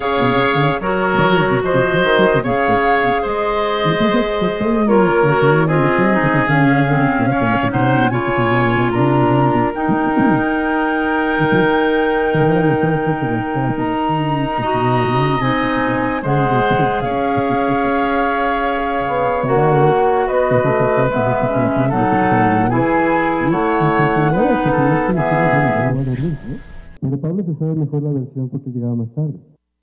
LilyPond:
<<
  \new Staff \with { instrumentName = "flute" } { \time 4/4 \tempo 4 = 74 f''4 cis''4 dis''4 f''4 | dis''2 cis''4 dis''4 | f''4. fis''8 gis''4 ais''4 | g''1~ |
g''4 ais''2 gis''4 | fis''4 f''2. | fis''4 dis''4 e''4 fis''4 | gis''4 fis''2 e''4 | }
  \new Staff \with { instrumentName = "oboe" } { \time 4/4 cis''4 ais'4 c''4 cis''4 | c''2 ais'4 gis'4~ | gis'4 cis''8 c''8 cis''4 ais'4~ | ais'1~ |
ais'2 dis''2 | c''4 cis''2.~ | cis''4 b'2 a'4 | gis'4 cis''4 b'8 a'8 gis'4 | }
  \new Staff \with { instrumentName = "clarinet" } { \time 4/4 gis'4 fis'2 gis'4~ | gis'2 f'8 fis'8 f'8 dis'8 | cis'8 c'8 cis'8 dis'8 f'2 | dis'1~ |
dis'2 fis'4 dis'4 | gis'1 | fis'2 b8 cis'8 dis'4 | e'2 dis'4 b4 | }
  \new Staff \with { instrumentName = "bassoon" } { \time 4/4 cis4 fis4 f8 dis8 cis4 | gis2 ais4 c'4 | cis'2 cis4 d'4 | dis'2 dis2~ |
dis4 dis'2 c'4 | gis4 cis'2~ cis'8 b8 | ais4 b8 a8 gis4 fis4 | e4 a4 b4 e4 | }
>>